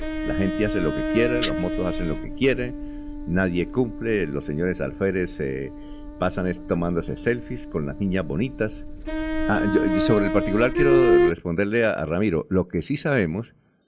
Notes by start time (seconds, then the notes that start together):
0.00 D#4
2.24 D4
9.07 D#4
10.74 F4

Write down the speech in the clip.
la gente hace lo que quiere, las motos hacen lo que quiere, nadie cumple, los señores alférez eh, pasan es tomándose selfies con las niñas bonitas? Ah, sobre el particular quiero responderle a, a Ramiro, lo que sí sabemos